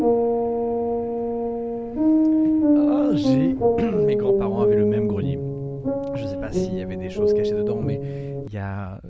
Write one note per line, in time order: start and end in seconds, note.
0.00 1.96 A#3
1.96 2.61 D#4
2.61 3.23 D4
3.23 3.55 C4
3.60 3.91 A#3
3.91 4.23 G#3
4.23 4.55 G3
4.55 5.21 G#3
5.21 5.84 C#3
5.84 6.49 C#4
6.53 7.15 F#3
7.15 7.80 G#3
7.81 8.47 C#3